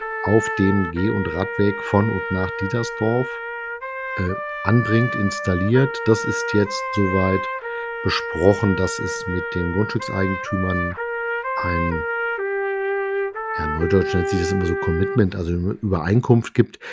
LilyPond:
\new Staff \with { instrumentName = "trumpet" } { \time 4/4 \tempo 4 = 126 a'2 ais'2~ | ais'1 | c''4 d''2. | ais'2 c''2 |
ais'1~ | ais'4 c''4 d''4 ais'4 | c''4 ais'4 g'2 | a'4 g'2. | }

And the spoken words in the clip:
auf dem Geh und Radweg von und nach Diedersdorf, äh, anbringt, installiert. Das ist jetzt soweit besprochen, dass es mit den Grundstückseigentümern ein ja, neudeutsch nennt sich das immer so Commitment, also 'ne Übereinkunft gibt.